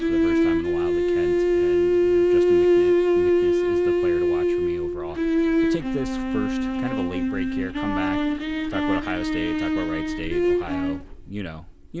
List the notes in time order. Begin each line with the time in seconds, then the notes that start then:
0.00 E4
0.63 F4
5.16 E4
5.81 C4
7.74 D4
8.39 D#4
8.72 D4
9.02 D#4
10.30 F4
10.67 C#4